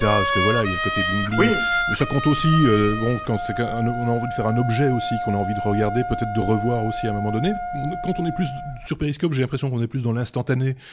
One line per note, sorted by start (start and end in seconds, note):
0.00 0.64 C#5
0.64 1.29 D#5
1.30 1.96 F5
1.99 3.28 D#5
3.28 8.87 F5